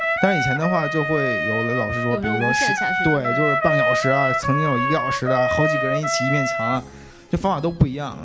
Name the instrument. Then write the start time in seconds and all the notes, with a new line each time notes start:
trumpet
0.00 E5
0.17 F#5
0.61 D#5
2.22 F#5
2.41 G#5
2.77 F#5
3.23 E5
3.61 D#5
4.01 E5
4.42 C#5
5.25 D#5
6.02 E5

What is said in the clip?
但是以前的话，就会有的老师说，比如说对，就是半个小时啊，曾经有一个小时的，好几个人一起一面墙啊，这方法都不一样。